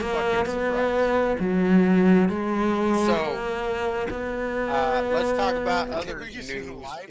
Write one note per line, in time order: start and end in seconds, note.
0.00 0.45 A#3
0.45 1.36 B3
1.39 2.29 F#3
2.29 3.17 G#3
3.17 4.07 A#3
4.10 5.92 B3